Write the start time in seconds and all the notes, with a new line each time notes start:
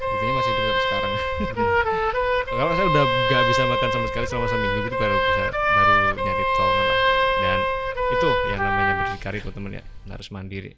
0.00 C5
1.56 A#4
1.84 A4
2.13 B4
2.46 C5
4.30 B4
4.90 C5
5.52 D5
6.16 C5
7.95 B4
8.57 G4